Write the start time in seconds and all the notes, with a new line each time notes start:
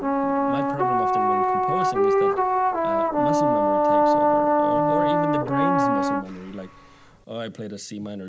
0.00 C#4
0.78 F#4
1.94 G4
2.36 F#4
2.73 E4
3.12 D4
5.47 C#4